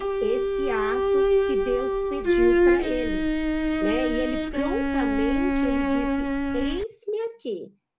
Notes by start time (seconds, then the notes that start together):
0.00 G4
2.25 F4
2.81 D#4
4.51 C#4